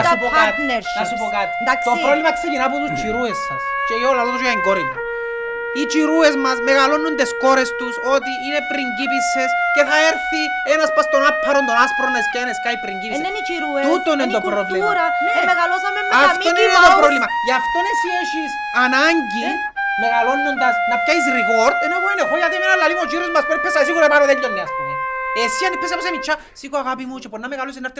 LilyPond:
\new Staff \with { instrumentName = "trumpet" } { \time 4/4 \tempo 4 = 73 e''4 f''2. | cis''4 c''4 ais'2~ | ais'2 fis''4 f''4 | fis''4 dis''4 gis''4 fis''4~ |
fis''2 f''4 fis''4 | f''4 ais''4 gis''2 | g''4 f''2 dis''4 | d''2 c''2 | }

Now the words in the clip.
και Να σου τα πω κάτι, partnerships. να σου πω κάτι. Εντάξει, Το πρόβλημα ξεκινά από τους τσιρούες σας. Και εγώ λαλώ το και για την κόρη μου. Οι τσιρούες μας μεγαλώνουν τις κόρες τους ότι είναι πριγκίπισσες και θα έρθει ένας πας στον άπαρο τον άσπρο να σκάει να σκάει πριγκίπισσες. Εν είναι οι τσιρούες, Τούτο είναι εν το η κουλτούρα. πρόβλημα. Ε, μεγαλώσαμε με τα Αυτό Mickey είναι το Mouse. πρόβλημα. Γι' αυτό εσύ έχεις ανάγκη Ε. μεγαλώνοντας να πιάσεις reward, ενώ εγώ δεν έχω γιατί εμένα λαλεί μου ο κύριος μας πρέπει πέσα σίγουρα πάνω δεν λιώνει ας πούμε. Εσύ αν πες από σε μητσά, σήκω αγάπη μου και μπορεί να μεγαλώσει να έρθει